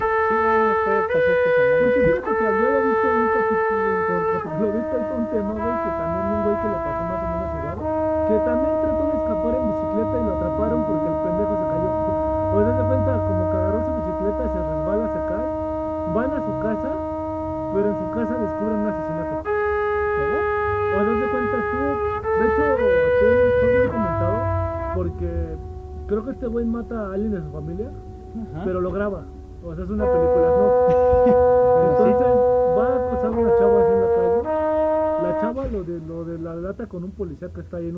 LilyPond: \new Staff \with { instrumentName = "trombone" } { \time 4/4 \tempo 4 = 54 a'4 b'4 a'2 | dis'4 e'2 dis'4~ | dis'1~ | dis'1~ |
dis'4. gis'2~ gis'8 | a'8 b'4 e'4 fis'4.~ | fis'2. b4~ | b2 ais4 dis'4 | }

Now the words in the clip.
Sí, güey, fue pasó esta semana. Porque fíjate que yo había visto un capítulo, un capítulo, había visto un tema, güey, que también un güey que le pasó más o menos igual, que también trató de escapar en bicicleta y lo atraparon porque el pendejo se cayó. O sea, se cuenta, como que agarró su bicicleta, se resbala, se cae, van a su casa, pero en su casa descubren un asesinato. ¿Qué pedo? O sea, se cuenta, estuvo, de hecho, estuvo muy, fue muy comentado porque creo que este güey mata a alguien de su familia, Ajá. pero lo graba. O sea, es una película snob. bueno, sí. Entonces va a acosar a una chava así en la calle. La chava lo de lo de la lata con un policía que está ahí en